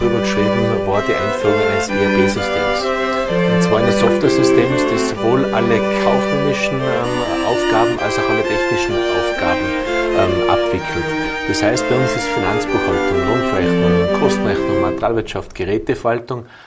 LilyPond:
<<
  \new Staff \with { instrumentName = "violin" } { \time 4/4 \tempo 4 = 128 d''2 e''4 f''4 | g''4 f''4 e''4 d''4~ | d''4 c''2 d''4~ | d''2. ais''4~ |
ais''4 g''4 a''4 g''4~ | g''4 f''8 dis''8 d''4 g''4~ | g''4 f''2 g''8 f''8 | e''4 d''2 c''4 | }
  \new Staff \with { instrumentName = "violin" } { \time 4/4 b'2 c''2 | b'4 d''4 c''2 | b'4 g'4 fis'4 b'4~ | b'2~ b'8 c''8 d''4~ |
d''4 c''2 d''4 | c''2 ais'2~ | ais'4 c''4 ais'8 gis'8 g'4~ | g'4 a'4 g'2 | }
  \new Staff \with { instrumentName = "viola" } { \time 4/4 g'2. a'4 | d'4 g'2 a'4 | g'8 f'8 e'4 d'8 c'8 g'4~ | g'2. d'8 e'8 |
f'4 g'4 f'2 | dis'4 f'2 dis'4~ | dis'2 d'2 | c'4. b16 a16 b4 e'4 | }
  \new Staff \with { instrumentName = "cello" } { \time 4/4 g2 c'8 b8 a4 | g4 b4 c'4 f4 | g4 c4 a4 g4~ | g2~ g8 a8 b8 c'8 |
d'4 e'4 f'4 ais4 | c'8 ais8 a4 ais4 dis4 | dis'4 a4 ais4 b4 | c'4 f4 g4 c4 | }
>>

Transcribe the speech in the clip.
darüber geschrieben, war die Einführung eines ERP-Systems. Und zwar eines Software-Systems, das sowohl alle kaufmännischen ähm, Aufgaben als auch alle technischen Aufgaben ähm, abwickelt. Das heißt, bei uns ist Finanzbuchhaltung, Lohnverrechnung, Kostenrechnung, Materialwirtschaft, Geräteverwaltung,